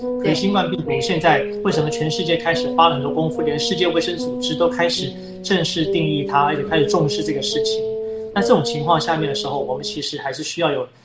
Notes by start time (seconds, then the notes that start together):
0.00 B3
0.86 A#3
1.25 G#3
1.67 A#3
2.52 B3
3.34 A#3
4.17 B3
4.96 F#3
5.83 G3
6.67 G#3
7.50 A3
8.36 A#3
9.16 G#3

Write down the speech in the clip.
可是新冠病毒现在为什么全世界开始花了很多功夫，连世界卫生组织都开始正式定义它，而且开始重视这个事情？那这种情况下面的时候，我们其实还是需要有